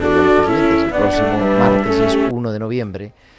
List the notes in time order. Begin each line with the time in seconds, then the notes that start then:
0.00 D4 F#4 A4 D5
0.43 C#4 E4 E5
0.90 B3 D4 D5 F#5
1.15 A3
1.38 G3 B4 E5
1.84 A3 C#4 A4
2.09 G4